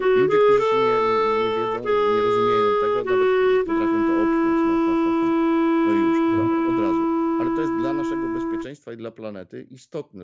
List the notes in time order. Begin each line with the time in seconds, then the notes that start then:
0.00 F#4
0.28 G#4
0.58 A4
1.83 G#4
3.04 F#4
3.65 E4